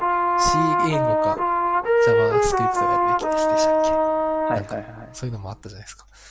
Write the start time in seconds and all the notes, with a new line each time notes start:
0.00 F4
0.90 D#4
1.37 F4
1.85 A#4
2.30 G#4
2.52 F#4
2.75 F4
3.22 D#4